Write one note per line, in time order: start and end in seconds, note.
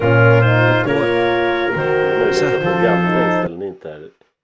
0.00 0.83 A#2
0.00 0.42 C#4
0.00 0.88 F4
0.00 0.41 A#4
0.41 0.86 D#4
0.41 0.84 C5
0.85 1.74 A#3
0.85 1.73 F4
0.85 2.62 A#4
0.85 1.72 C#5
1.73 2.62 D#3
1.73 2.60 F#4
1.73 3.47 C5
2.60 3.47 F3
2.60 3.04 F4
2.60 3.47 A4
3.04 3.47 D#4